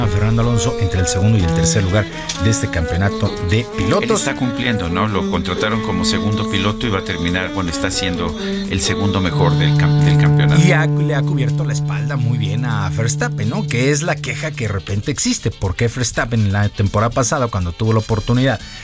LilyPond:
\new Staff \with { instrumentName = "double bass" } { \time 4/4 \tempo 4 = 129 gis4 ais4 b4 e4 | e'8 dis'8 cis'4 b8 a8 gis4 | a4 d'8 cis'8 b8 a8 g4 | a1 |
d'8 cis'8 b8 a8 g4 a4 | d1~ | d1~ | d1 | }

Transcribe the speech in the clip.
a Fernando Alonso entre el segundo y el tercer lugar de este campeonato de Él pilotos. está cumpliendo, ¿no? Lo contrataron como segundo piloto y va a terminar, bueno, está siendo el segundo mejor del, del campeonato. Y ha- le ha cubierto la espalda muy bien a Verstappen, ¿no? Que es la queja que de repente existe. Porque Verstappen en la temporada pasada, cuando tuvo la oportunidad